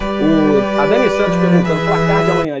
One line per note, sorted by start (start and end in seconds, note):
0.00 1.23 G3
0.00 1.63 G4
0.00 2.45 B4
0.00 1.64 D5
1.26 1.65 F3
1.63 2.45 E3
1.63 2.45 G#4
1.63 2.45 E5